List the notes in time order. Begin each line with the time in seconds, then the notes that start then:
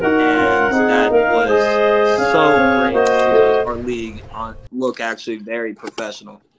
0.00 D#4 F#4 A#4 F#5
0.34 C#4 F4
0.70 C4 D#4 G#4
1.10 A#3 A#4 F5
1.45 G#3 G#4 C5 D#5
2.17 C#4 C#5 F5
2.56 C4
2.92 A#3 F#4 C5 D#5
3.30 A3